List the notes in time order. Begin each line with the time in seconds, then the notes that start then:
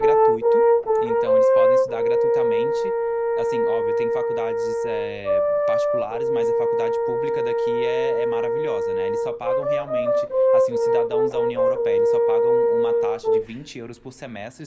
0.00 A4
0.41 A#4
0.85 A4
1.06 A#4
1.25 C5
1.89 A#4
5.24 D5
6.10 A#4
9.43 C5
9.62 D5
9.87 D#5
10.06 D5
10.30 C5
10.71 A#4
11.10 A4
11.33 A#4
11.55 C5
11.75 A#4
13.23 A4